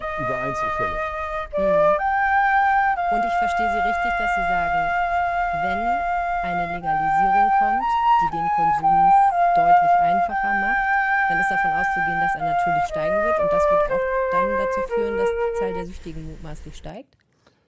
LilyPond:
\new Staff \with { instrumentName = "flute" } { \time 4/4 \tempo 4 = 121 dis''2. d''4 | g''2 f''2~ | f''1~ | f''4.~ f''16 g''2 ais''16~ |
ais''8. gis''4 g''4 f''4~ f''16~ | f''8. g''2.~ g''16~ | g''4 f''4 dis''4 d''4 | c''2 ais'2 | }